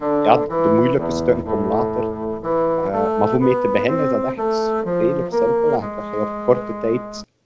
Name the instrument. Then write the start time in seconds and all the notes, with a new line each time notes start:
bassoon
0.00 D3
0.49 E3
0.96 E2
1.44 A2
2.42 E3
2.92 A3
3.39 B3
3.87 C4
4.36 A3
4.84 F3
5.30 A#3
5.80 G#3